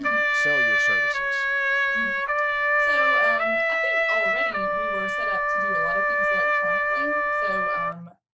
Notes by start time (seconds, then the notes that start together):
0.04 D5
1.13 C#5
2.27 D5
3.39 E5
4.53 D5